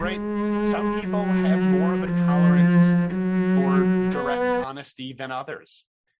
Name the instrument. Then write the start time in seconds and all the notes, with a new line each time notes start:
cello
0.00 G#3
1.03 F#3
2.06 F3
3.10 F#3
4.13 B3